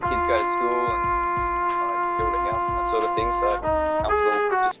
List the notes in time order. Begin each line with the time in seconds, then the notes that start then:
0.02 F4
3.63 D#4
4.08 G#4
4.50 F#4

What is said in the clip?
kids go to school and kind of build a house and that sort of thing. So comfortable just